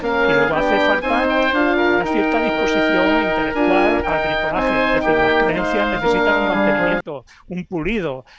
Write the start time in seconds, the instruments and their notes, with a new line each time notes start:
0.00 bassoon A#3, horn C#4, oboe A#4 F5
0.27 oboe G#4
0.51 bassoon B3, horn D4, oboe G4 G5
1.01 bassoon C4, horn D#4, oboe C5 G#5
1.29 oboe G5
1.51 bassoon D4, horn F4, oboe F5
1.76 oboe A#4
2.03 bassoon D#4, horn D#4, oboe G5
2.54 bassoon D#3
3.02 bassoon D#4
3.54 bassoon D4, horn F4, oboe G#5
4.03 horn D#4, bassoon D#4, oboe G5
4.54 bassoon C4, oboe C5 G#5
5.01 bassoon A#3, oboe G4 G5
5.53 bassoon G#3, oboe C5 F5
6.01 bassoon A#3, horn D4, oboe A#4
6.28 bassoon G#3
6.51 bassoon G3, oboe G#4
6.77 bassoon F3